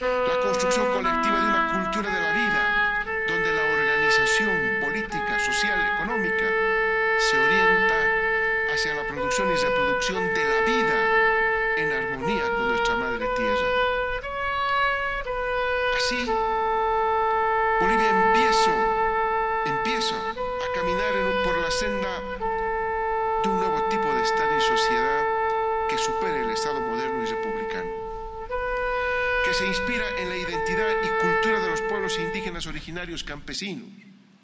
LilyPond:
\new Staff \with { instrumentName = "oboe" } { \time 4/4 \tempo 4 = 59 b4 e'4 gis'4 a'4~ | a'4 gis'4 a'2~ | a'4 b'4 a'2 | ais'4 b'4 cis''4 b'4 |
a'1 | b'2 a'2~ | a'1 | b'2 a'2 | }